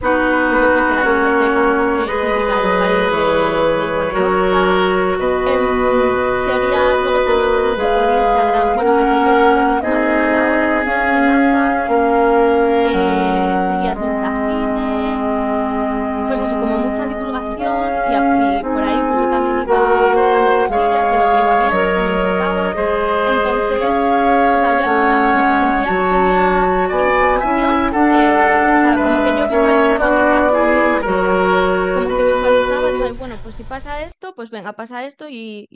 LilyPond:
<<
  \new Staff \with { instrumentName = "flute" } { \time 4/4 \tempo 4 = 58 b'4 cis''4 dis''4 cis''4~ | cis''4 dis''2~ dis''8 f''8~ | f''8 fis''4 dis''4 f''4.~ | f''8 fis''4 dis''2~ dis''8~ |
dis''4 f''4 gis''4 fis''4 | f''4 dis''2 f''4 | fis''4 a''4 gis''4 fis''4 | e''4 d''4 cis''4 b'4 | }
  \new Staff \with { instrumentName = "oboe" } { \time 4/4 fis'2 b'2 | ais'4 b'2.~ | b'8 ais'4 gis'2 ais'8~ | ais'4. gis'2~ gis'8~ |
gis'2. ais'8 c''8 | cis''2 c''4 cis''4~ | cis''2 d''8 e''8 a'4 | b'8 cis''8 fis'8 gis'8 ais'4 b'4 | }
  \new Staff \with { instrumentName = "clarinet" } { \time 4/4 dis'4 cis'4 gis'2 | fis'2.~ fis'8 gis'8~ | gis'8 cis'4 dis'4 cis'4.~ | cis'4. c'2~ c'8~ |
c'4 cis'4 dis'8 f'8 fis'4 | gis'4 ais'4 gis'2 | cis'4 fis'4. e'8 d'4~ | d'8 cis'8 d'8 e'8 fis'2 | }
  \new Staff \with { instrumentName = "bassoon" } { \time 4/4 b4 ais4 gis8 fis8 e4 | fis4 b,4. b8 ais8 gis8~ | gis8 ais4 c'4 cis'4 ais8~ | ais8 fis4 gis2~ gis8~ |
gis4 cis'4 c'4 ais4 | gis4 fis4 gis4 cis'4 | a8 gis8 fis4 b8 cis'8 d'4 | gis8 ais8 b4 fis4 b,4 | }
>>